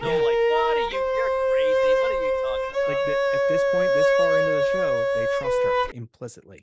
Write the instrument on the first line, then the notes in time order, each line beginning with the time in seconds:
violin
0.00 A#4
0.91 C5
2.73 C#5
5.43 B4